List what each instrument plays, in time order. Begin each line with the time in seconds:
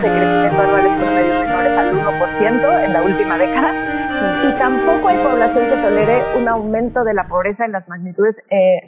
0.00 double bass F3, cello D4, violin G#4, flute F5
0.48 double bass D#3, cello D#4, violin G4, flute G5
0.97 double bass G#3, violin C5, flute F5
1.45 double bass A#3, cello D4, violin A#4
1.92 double bass D#3, cello D#4, flute G5
3.13 double bass D#4
3.38 flute F5
3.61 flute G5
3.85 double bass D4
4.08 double bass C4, cello D4, violin D5
4.35 double bass B3
4.57 double bass C4, cello D#4, violin G4
4.80 double bass A#3
5.03 double bass G#3, violin C5, flute F5
5.51 double bass A#3, cello D4, violin A#4
5.86 flute D#5
6.00 double bass D#3, cello G4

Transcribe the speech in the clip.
de crecimiento anuales promedio menores al 1% en la última década. Sí. Y tampoco hay población que tolere un aumento de la pobreza en las magnitudes eh,